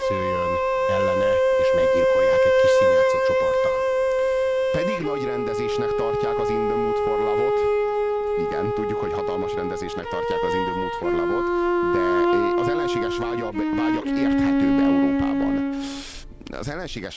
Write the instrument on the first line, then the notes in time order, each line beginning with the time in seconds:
violin
0.00 C5
5.03 G#4
10.03 A#4
11.01 F4
13.51 D#4
14.02 C#4